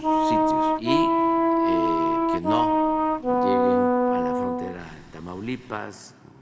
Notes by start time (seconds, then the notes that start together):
0.00 D#4
0.81 E4
2.40 D#4
3.20 B3